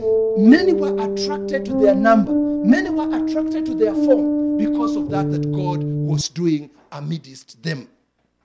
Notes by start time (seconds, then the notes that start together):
0.00 A3
0.55 G3
1.68 C4
2.26 D4
2.83 D#4
3.93 D4
5.07 D3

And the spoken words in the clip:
Many were attracted to their number. Many were attracted to their form because of that that God was doing amidst them.